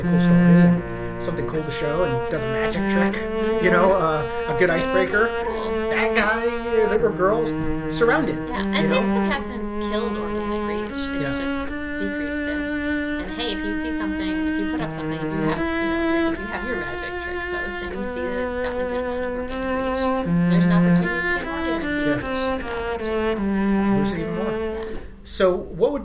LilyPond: \new Staff \with { instrumentName = "cello" } { \time 4/4 \tempo 4 = 77 f4 ais,4 ais4 a8 g8 | a4 ais4 c'8 ais8 a4 | ais4 dis2 g4 | gis2 cis'4 d'4~ |
d'4 dis'2 dis4 | e'4 f'2 b4~ | b4 c'4 f4 f'8 e'8 | d'8 c'8 ais8 a8 g4 a4 | }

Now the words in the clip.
a cool story and something cool to show and does a magic trick, you know, uh, a good icebreaker, Mm-hmm. cool. that guy or or girls surrounded. Yeah, and you know? Facebook hasn't killed organic reach. It's Yeah. just decreased it. And hey, if you see something, if you put up something, if you have, you know, your, if you have your magic trick post and you see that it's gotten a good amount of organic reach, there's an opportunity to get more guaranteed Yeah. reach for that. It just costs a few bucks. Boost it even more. Yeah. So, what would